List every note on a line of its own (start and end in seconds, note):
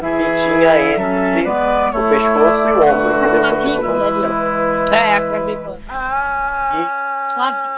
0.00 0.95 E3
0.00 0.95 E4
0.00 0.98 G#4
0.00 1.44 E5
0.95 1.43 F#3
0.95 1.46 C#4
0.95 1.43 A4
1.43 1.92 G#3
1.43 1.92 B3
1.43 1.91 B4
1.43 1.92 D5
1.92 2.87 A3
1.92 3.83 A3
1.92 2.85 E4
1.92 2.38 C#5
2.38 2.86 D5
2.85 3.83 D3
2.85 3.81 F#4
2.85 5.72 B4
3.81 5.76 E3
3.81 5.74 G#3
3.81 5.71 E4